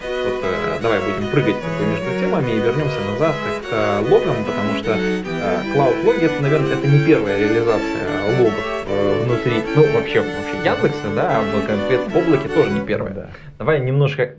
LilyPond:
<<
  \new Staff \with { instrumentName = "violin" } { \time 4/4 \tempo 4 = 149 dis''4 e''4 fis''8 e''8 dis''4 | cis''2 dis''2 | e''4 fis''4 dis''4 e''4 | fis''4 g''2 fis''4 |
e''8 fis''8 g''4 fis''4 a''4 | fis''4 e''4 d''4 e''4 | g''4 fis''2. | e''4 d''4 e''4 fis''4 | }
  \new Staff \with { instrumentName = "violin" } { \time 4/4 b'2 cis''4 b'4~ | b'4 ais'4 b'2~ | b'4 cis''4 b'2 | a'4 g'8 a'8 b'2 |
g'4 a'2.~ | a'8 d''8 cis''4 a'2~ | a'1~ | a'8 g'8 fis'4 e'4 a'8 b'8 | }
  \new Staff \with { instrumentName = "viola" } { \time 4/4 fis'4 gis'4 fis'2 | gis'4 fis'2. | gis'4 fis'2 b8 cis'8 | dis'4 b4 e'4. d'8 |
e'2 d'4 e'4 | d'8 a'4 g'8 fis'4 e'8 d'8 | e'8 cis'8 d'2. | cis'4 d'4 a'8 g'8 fis'4 | }
  \new Staff \with { instrumentName = "cello" } { \time 4/4 b4 gis4 ais4 b4 | e4 fis4 b4 ais4 | gis4 ais4 b8 a8 gis4 | fis4 e8 fis8 g8 a8 b4 |
c'4 cis'4 d'4 cis'4 | d'8 fis8 a4 d4 cis'8 b8 | cis'8 a8 d'2 d4 | a4 b4 cis'4 d'8 cis'8 | }
>>